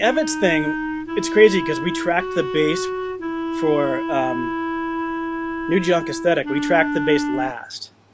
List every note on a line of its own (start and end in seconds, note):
0.00 1.05 D#4
1.05 2.12 E4
2.16 3.19 F#4
3.19 6.40 E4
6.43 7.50 D4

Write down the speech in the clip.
Evans thing it's crazy because we tracked the bass for um, New Junk Aesthetic. We tracked the bass last.